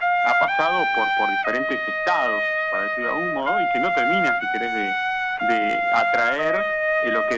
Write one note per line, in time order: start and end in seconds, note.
0.00 0.47 F5
0.47 1.44 G5
1.44 3.40 D#5
3.45 4.40 F5
4.40 5.38 F#5
5.39 6.37 F5
6.38 7.35 D#5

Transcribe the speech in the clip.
ha pasado por, por diferentes estados, para decirlo de algún modo, y que no termina, si querés, de, de atraer eh, lo que